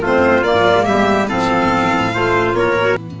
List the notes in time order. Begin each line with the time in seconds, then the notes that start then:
0.00 A3 C4 F4 C5
0.42 A#3 D5
0.85 G3 G4 E5
1.28 F3 C4 A4 F5
2.14 A3 F4 C5
2.53 A#3 A#4 C#5
2.79 F#4